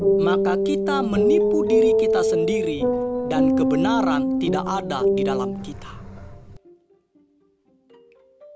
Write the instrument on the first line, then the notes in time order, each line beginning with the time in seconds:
tuba
0.00 G3
1.13 G#3
1.66 A3
2.79 B3
3.33 C4
4.46 F#3
4.98 G3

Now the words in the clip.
maka kita menipu diri kita sendiri, dan kebenaran tidak ada di dalam kita.